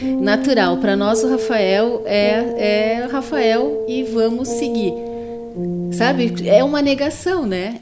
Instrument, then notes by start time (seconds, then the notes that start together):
tuba
0.00 C4
1.07 A3
2.21 A#3
3.31 A3
4.45 A#3
5.54 F3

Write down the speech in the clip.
natural. Para nós, o Rafael é, é Rafael e vamos seguir. Sabe? É uma negação, né?